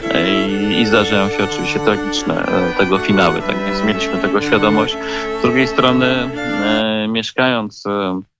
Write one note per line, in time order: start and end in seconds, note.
0.00 0.50 C#4
0.00 0.49 E4
0.00 2.44 A4
0.00 0.48 E5
0.48 3.90 D4
0.48 1.46 D4
0.48 2.43 F#5
1.46 1.94 D3
1.94 2.19 D4
2.20 2.44 C#4
2.44 2.91 B3
2.44 2.93 B4
2.44 2.93 G5
2.91 3.40 A3
2.91 3.40 F#4
2.91 3.40 F#5
3.40 3.93 G3
3.40 3.89 B4
3.40 4.37 E5
3.91 4.35 A3
3.91 4.39 C#4
3.91 6.82 A4
4.35 4.84 D3
4.35 4.88 D4
4.35 4.89 F#5
4.86 6.33 A3
4.86 6.32 C#4
4.86 6.35 E5
6.32 6.81 D4
6.32 6.82 D4
6.32 6.82 F5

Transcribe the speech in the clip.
E, I, I zdarzają się oczywiście tragiczne tego finały, tak więc mieliśmy tego świadomość. Z drugiej strony, e, mieszkając